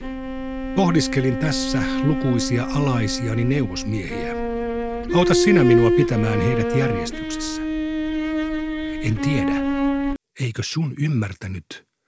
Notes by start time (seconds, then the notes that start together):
0.00 C4
4.09 A#3
5.09 F4
6.10 A#3
7.12 D#4
9.17 C#4